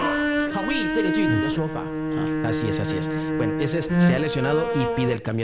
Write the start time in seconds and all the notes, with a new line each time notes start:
0.00 D4
0.50 D#4
1.56 D#3
3.89 F3
4.13 A#3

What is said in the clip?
Así es, así es. Bueno, ese es, se ha lesionado y pide el cambio.